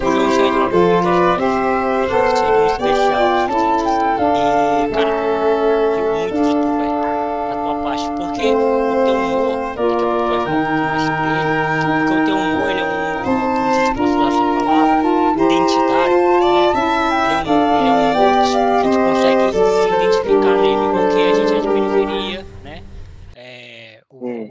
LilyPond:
<<
  \new Staff \with { instrumentName = "flute" } { \time 4/4 \tempo 4 = 86 c''4. d''8 e''4 fis''4 | g''4 a''8 g''8 f''4 e''4~ | e''4 f''2.~ | f''2 d''4 g''4~ |
g''2. a''4 | ais''4 g''8 a''8 ais''4 a''4~ | a''8 g''8 f''4 g''8 f''8 dis''4 | d''8 c''8 ais'4 c''4 ais'4 | }
  \new Staff \with { instrumentName = "violin" } { \time 4/4 g'4 a'8 b'8 c''2 | d''4 a'2.~ | a'1 | c''2 ais'2~ |
ais'2. c''4 | ais'2 c''4. d''8 | e''4 d''2 c''4 | a'4 g'4 a'4 g'4 | }
  \new Staff \with { instrumentName = "saxophone" } { \time 4/4 e'4 f'4 g'4 a'4 | g'8 f'8 e'4 d'4 cis'4~ | cis'4 d'2. | c'2 f'4 dis'4~ |
dis'1 | f'4 dis'8 f'8 g'4 f'4 | e'4 a'4 g'2 | a'4 d'2. | }
  \new Staff \with { instrumentName = "tuba" } { \time 4/4 c'4 f4 c'4 b8 a8 | b4 cis'4 d'4 a4~ | a4 d'2. | a2 ais4 dis4~ |
dis4 dis'4 cis'4 c'4 | d'4 dis'4 e'4 f'4 | cis'4 d'8 c'8 b4 c'4 | fis4 g4 fis4 g4 | }
>>